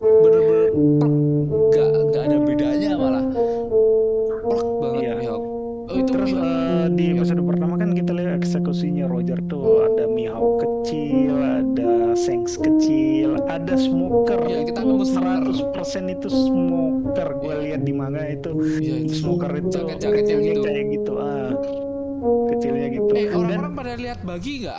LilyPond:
\new Staff \with { instrumentName = "tuba" } { \time 4/4 \tempo 4 = 81 a4 d4 a4 d'4 | c'8 ais8 a4 ais2 | c'4 f2.~ | f4 a4 ais4 c'4 |
f'4 dis'4 cis'8 c'8 ais4 | c'4 cis'4 c'4 cis'4 | cis4 dis4 f8 fis8 gis4~ | gis4 cis'4 ais4 gis8 f8 | }